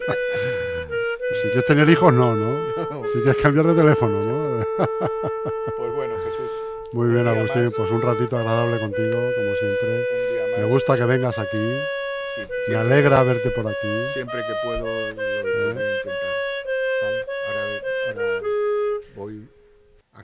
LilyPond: \new Staff \with { instrumentName = "clarinet" } { \time 4/4 \tempo 4 = 101 b'4. ais'8 b'4 a'4~ | a'4 gis'4 a'2~ | a'1 | b'4 a'4 cis''4 b'4~ |
b'2. cis''4~ | cis''4 b'2 cis''4 | dis''4 cis''8 c''8 ais'8 c''8 cis''4 | c''4 cis''4 c''8 ais'8 gis'4 | }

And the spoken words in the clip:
Si quieres tener hijos, no, ¿no? No. Si quieres cambiar de teléfono, ¿no? Pues bueno, Jesús, Muy bien, Agustín. más. Pues un ratito agradable contigo, como siempre. un día más. Me gusta que vengas aquí. Sí, Me alegra verte por aquí. siempre que puedo lo puedo ¿Eh? intentar. ¿Vale? Ahora, ahora voy a